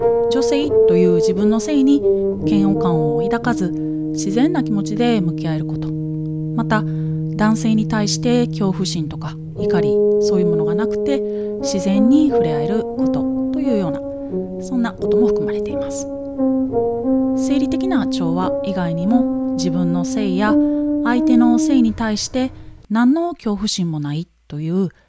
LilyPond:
\new Staff \with { instrumentName = "tuba" } { \time 4/4 \tempo 4 = 88 ais4 a4 gis4 g8 dis8 | ais4 dis2.~ | dis1~ | dis2 gis2~ |
gis4 cis'8 c'8 ais4 c'4 | cis'4 fis4 gis4 cis'4 | c'8 ais8 c'2 cis'4 | c'2 d'4 dis'4 | }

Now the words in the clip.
女性という自分の性に嫌悪感を抱かず自然な気持ちで向き合えること。また男性に対して恐怖心とか怒りそういうものがなくて自然に触れ合えることというようなそんなことも含まれています。生理的な調和以外にも自分の性や相手の性に対して何の恐怖心もないという